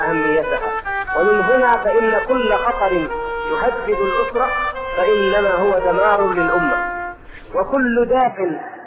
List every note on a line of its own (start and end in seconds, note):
0.00 0.41 A4
0.42 0.60 B4
0.60 0.81 A4
0.84 1.04 G4
1.06 1.86 F#4
1.86 2.27 A4
2.27 2.68 B4
2.68 3.08 C5
3.08 3.90 A#4
3.90 4.31 C5
4.34 4.74 D5
4.74 5.76 C5
5.78 6.18 A#4
6.18 6.35 A4
6.35 7.17 F4